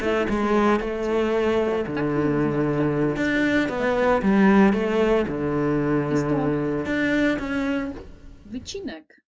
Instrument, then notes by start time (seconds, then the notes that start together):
cello
0.00 A3
0.29 G#3
0.79 A3
1.86 D3
3.16 D4
3.68 B3
4.22 G3
4.73 A3
5.28 D3
6.85 D4
7.38 C#4